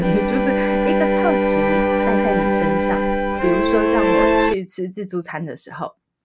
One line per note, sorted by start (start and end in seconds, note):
0.00 3.41 G3
0.00 3.42 D4
0.00 3.38 B4
0.00 3.97 G5
3.38 4.54 A3
3.38 4.54 E4
3.38 4.51 C5
3.97 4.53 A5